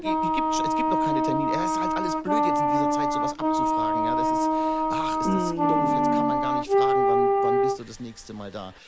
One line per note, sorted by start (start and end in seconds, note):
0.00 2.22 D#4
2.23 3.34 D4
3.36 5.54 D#4
5.54 6.65 D4
6.66 7.77 G4